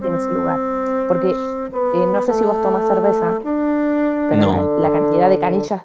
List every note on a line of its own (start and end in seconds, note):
0.00 1.70 C4
1.72 2.27 B3
2.27 3.40 A3
3.43 4.53 D4
4.53 5.67 D3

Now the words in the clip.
tiene ese lugar. Porque eh, no sé si vos tomas cerveza, pero la, cantidad de canillas